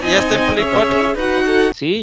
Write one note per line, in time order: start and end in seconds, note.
0.00 0.58 C4
0.00 0.58 D#4
0.00 0.59 D#5
0.00 0.56 G#5
0.56 1.15 C#4
0.56 1.16 G#4
0.56 1.14 C#5
0.56 1.14 E5
1.14 1.72 D#4
1.14 1.72 F#4
1.14 1.43 B4
1.14 1.72 F#5
1.46 1.72 A4